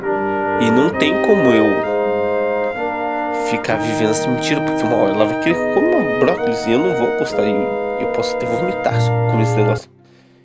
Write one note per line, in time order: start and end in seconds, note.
0.00 0.91 G3
0.00 0.92 D4
0.00 0.92 A#4
0.00 0.48 A#4
0.51 0.94 A4
0.91 1.37 C4
0.91 2.74 D#4
0.91 1.84 G4
0.91 1.83 D#5
1.43 1.82 A#3
1.82 2.73 G#3
1.82 2.75 C5
1.82 3.65 F5
2.74 3.66 A#3
2.74 3.65 D4
2.74 5.47 A#4
3.67 4.56 D#3
3.67 8.89 D#4
3.67 5.49 G5
4.56 5.47 D#4
5.48 6.37 B3
5.48 6.39 G#4
5.48 6.37 D#5
6.37 7.28 A#3
6.37 7.30 A#4
6.37 7.28 F#5
7.30 7.98 G#3
7.30 8.89 B4
7.30 9.78 F5
8.00 8.89 A#3
8.89 9.78 A#2
8.89 9.78 D4
8.89 9.34 A#4
9.34 9.78 G#4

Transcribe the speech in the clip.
E não tem como eu ficar vivendo essa mentira, porque uma hora ela vai querer comer uma brócolis e eu não vou gostar. E eu posso até vomitar comer esse negócio.